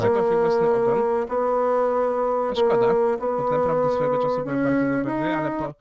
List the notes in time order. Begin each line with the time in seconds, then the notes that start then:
0.00 A#3
1.28 B3
2.54 A#3
3.19 B3
4.44 C#4
5.05 D#4